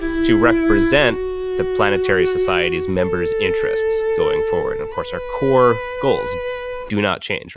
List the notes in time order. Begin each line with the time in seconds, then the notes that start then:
0.00 E4
0.99 F#4
2.97 A4
4.91 B4